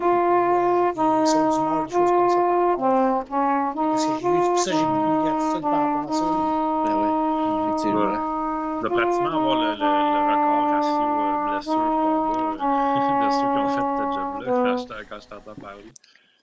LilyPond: \new Staff \with { instrumentName = "saxophone" } { \time 4/4 \tempo 4 = 129 f'2 dis'2 | f'2 c'4 cis'4 | dis'4 f'4 dis'2 | d'4 dis'2.~ |
dis'2. f'4 | dis'4 d'2.~ | d'4 dis'2 cis'4~ | cis'2. b4 | }